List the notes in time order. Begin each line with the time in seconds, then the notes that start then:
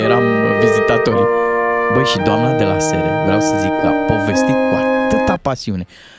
0.00 G3 G4 A#4 D#5
0.56 A3
1.10 A#3 F4 D5
2.15 D#3 D#4 G5
3.23 D#4
3.80 D4
4.29 C4 C5 G#5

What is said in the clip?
eram uh, vizitatorii. Băi, și doamna de la sere, vreau să zic că a povestit cu atâta pasiune.